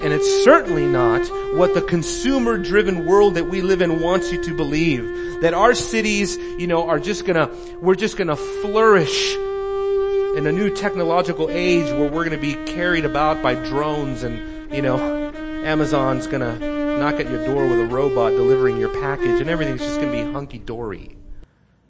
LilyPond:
\new Staff \with { instrumentName = "viola" } { \time 4/4 \tempo 4 = 94 g'4 f'4 g'4 f'4~ | f'1~ | f'1~ | f'4 g'2.~ |
g'2 d'4 dis'4~ | dis'2. d'4 | dis'2 d'4 dis'8 f'8 | g'2 f'8 dis'8 d'4 | }